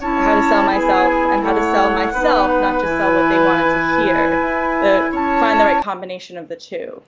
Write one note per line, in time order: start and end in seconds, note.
0.00 0.71 C#4
0.00 2.13 E4
0.00 0.70 C#5
0.00 0.72 A5
0.70 1.41 B3
0.70 1.40 G#4
0.70 1.43 G#5
1.41 2.11 A3
1.41 2.13 C#5
1.41 2.82 F#5
2.13 2.82 B3
2.13 2.83 D#4
2.13 5.11 B4
2.82 4.41 E3
2.82 5.82 E4
2.82 5.12 G#5
4.41 5.11 E4
5.11 5.82 C#4
5.11 5.82 C#5
5.11 5.82 A5